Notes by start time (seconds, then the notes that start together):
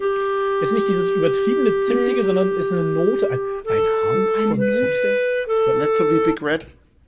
0.00 G4
3.64 A4
4.57 B4
5.46 A4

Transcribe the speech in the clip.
ist nicht dieses übertriebene Zimtige, Nee. sondern ist eine Note, ein, ein Hauch Eine von Zimt. Note. nicht so wie Big Red.